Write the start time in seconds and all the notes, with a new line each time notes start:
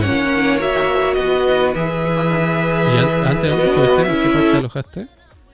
0.00 A#3 C#4 C#5 F#5
0.59 F#4 E5
1.13 B3 B4 D#5
1.75 E3 G#4 E5
3.45 B3 F#4 D#5
4.02 C#4 E4 E5
4.34 A4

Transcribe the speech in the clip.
Así que tampoco es como que sepa tanto. ¿Y an- antes dónde Pero- estuviste? ¿En qué parte alojaste?